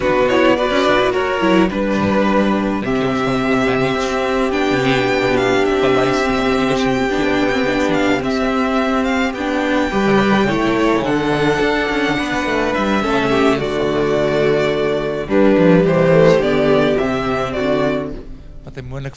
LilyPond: <<
  \new Staff \with { instrumentName = "violin" } { \time 4/4 \tempo 4 = 106 b'8 cis''8 d''4 cis''4 b'4~ | b'4 e''2. | g''4. f''8 e''2 | g''2 f''8 e''4. |
f''8 g''2. fis''8~ | fis''2~ fis''8 e''4. | d''2. b'4 | c''4 d''4 e''4 d''4 | }
  \new Staff \with { instrumentName = "violin" } { \time 4/4 fis'4 b'4 ais'4 b'4~ | b'4 g'2.~ | g'1~ | g'1~ |
g'4. b'4 cis''4 a'8~ | a'4. b'4. a'8 g'8 | fis'2. d'4 | g'2. fis'4 | }
  \new Staff \with { instrumentName = "viola" } { \time 4/4 d'8 e'8 fis'4. e'8 d'4~ | d'4 c'2. | d'8 c'16 d'2~ d'16 c'4~ | c'8 d'8. c'16 d'4 c'4.~ |
c'8 d'4 g'4 e'4 d'8~ | d'2. cis'4 | a2. g4~ | g8 a8 b4 c'2 | }
  \new Staff \with { instrumentName = "cello" } { \time 4/4 b4~ b16 cis'16 d'16 e'16 fis'8 fis8 g4~ | g4 c2 c'4 | b2 c'2~ | c'8 b2 c'4.~ |
c'8 b4 g4 a4 d8~ | d8 d'8 cis'8 b8 a8 g8 a4 | d2. g8 f8 | e4 d4 c4 d4 | }
>>